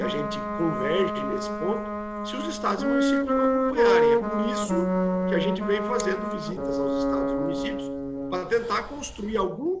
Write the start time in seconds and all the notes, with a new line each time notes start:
0.00 G#3
2.78 C#4
3.26 C4
3.75 A#3
4.20 G#3
4.67 F#3
5.58 G#3
6.56 C#3